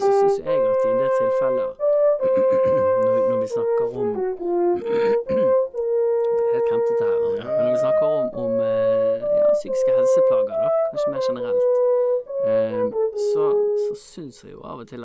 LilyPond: \new Staff \with { instrumentName = "horn" } { \time 4/4 \tempo 4 = 137 g'4 c''2. | d''4 c''2. | ais'4 gis'8 fis'8 f'4 ais'4 | c''4 ais'2.~ |
ais'4 dis''2 cis''4~ | cis''4 d''4 c''2 | e''4 d''8 c''8 b'2 | cis''4 b'8 a'8 gis'2 | }